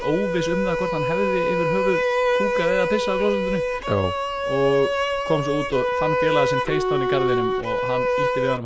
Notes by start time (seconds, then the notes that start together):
0.00 B4
3.82 C#5
5.71 B4
6.68 F#4
7.63 B4